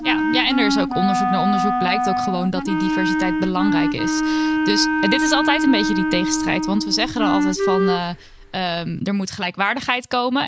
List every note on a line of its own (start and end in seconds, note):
0.00 0.44 D#4
0.46 0.87 C#4
0.87 2.52 B3
2.52 2.63 C#4
2.64 3.52 D#4
3.52 3.94 D4
3.94 7.12 D#4
7.13 7.55 D4
7.55 7.99 G4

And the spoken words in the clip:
Ja, ja, en er is ook onderzoek naar onderzoek. Blijkt ook gewoon dat die diversiteit belangrijk is. Dus eh, dit is altijd een beetje die tegenstrijd. Want we zeggen dan altijd van. eh, ehm, er moet gelijkwaardigheid komen.